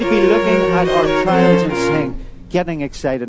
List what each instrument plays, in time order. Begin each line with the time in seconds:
0.00 cello A#3, viola F4, violin A#4 C#5
0.25 cello G#3
0.42 cello F#3, viola F#4
0.66 cello F3
0.85 cello D#3, violin C5 D#5
1.04 violin A#4 C#5
1.25 cello F3, viola C4, violin C5
1.32 violin A4
1.49 viola C#4
1.60 viola D#4
1.69 cello A#2, viola C#4, violin F4 A#4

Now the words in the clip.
to be looking at our trials and saying, getting excited.